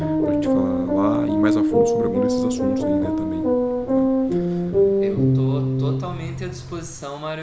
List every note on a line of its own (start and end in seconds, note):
0.00 0.21 D#4
0.22 0.43 D4
0.44 0.87 C4
0.87 1.27 D4
1.27 1.70 D#4
1.71 2.13 A#3
2.13 2.56 B3
2.59 2.80 C4
2.81 3.02 D4
3.03 3.44 D#4
3.44 3.86 B3
3.87 4.29 C4
4.29 4.72 F3
4.72 5.15 G3
5.16 6.02 C3